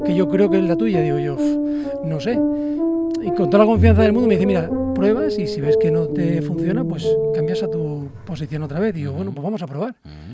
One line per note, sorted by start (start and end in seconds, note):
0.00 0.44 D4
0.44 0.91 E4
0.93 1.36 F4
1.36 1.82 D4
1.83 2.29 C#4
2.33 2.77 D4
2.77 3.24 E4
3.26 3.72 F4
3.74 3.97 F2
3.97 4.20 G3
4.20 4.42 A3
4.42 4.65 B3
4.69 5.14 C4
5.14 5.61 G#3
5.62 6.09 A3
6.09 6.53 D3
6.53 7.00 E3
7.02 7.96 A3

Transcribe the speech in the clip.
Que yo creo que es la tuya. Digo yo, no sé. Y con toda la confianza del mundo me dice, mira, pruebas y si ves que no te funciona, pues cambias a tu posición otra vez. Digo, bueno, pues vamos a probar.